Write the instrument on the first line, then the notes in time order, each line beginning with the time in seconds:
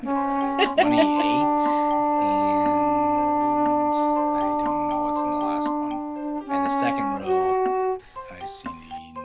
saxophone
0.00 C#4
0.77 D4
6.43 C#4
7.22 F#4